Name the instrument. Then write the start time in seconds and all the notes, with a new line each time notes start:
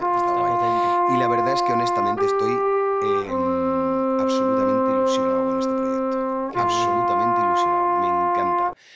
trombone
0.00 F4
2.16 G4
3.27 C4
6.54 F4